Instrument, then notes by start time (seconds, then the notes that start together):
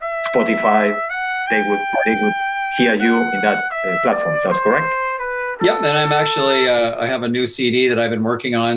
trumpet
0.00 E5
1.10 F#5
1.47 G5
2.98 F#5
3.71 E5
4.11 D5
4.50 C5
5.18 B4
5.59 A4